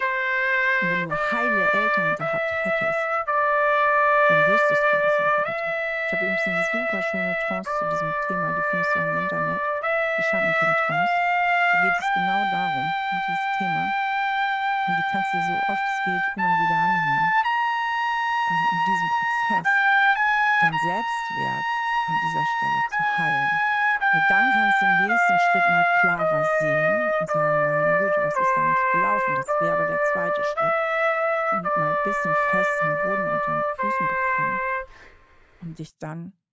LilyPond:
\new Staff \with { instrumentName = "trumpet" } { \time 4/4 \tempo 4 = 55 c''4 d''4 e''4 d''4~ | d''4 e''2 d''4~ | d''4 e''4 f''4 g''4~ | g''2. a''4 |
ais''2 g''8 gis''8 ais''4~ | ais''4 gis''4 g''4 f''4 | dis''4 d''4 c''4 d''4 | e''4 d''2 c''4 | }